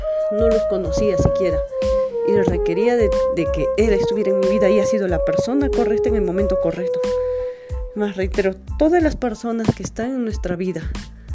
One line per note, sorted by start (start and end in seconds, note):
0.00 0.83 D#5
0.83 1.67 C#5
1.69 2.10 C5
2.10 2.51 A#4
2.51 2.72 G#4
2.72 2.93 A#4
2.97 3.37 C5
3.37 3.56 C#5
3.56 3.77 C5
3.81 4.19 A#4
4.19 5.04 C5
5.07 5.49 C#5
5.49 6.32 G#4
6.32 6.74 C#5
6.74 7.58 B4